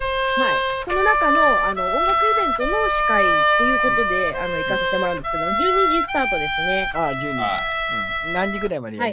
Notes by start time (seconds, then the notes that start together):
0.00 C5
0.88 D5
1.75 E5
2.59 D5
4.33 C5
5.23 E5
6.07 G5
6.94 E5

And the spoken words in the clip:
はい。その中の、あの、音楽イベントの司会っていうことで、あの、行かせてもらうんですけど、12時スタートですね。ああ、12時、はうん。何時ぐらいまでやはい。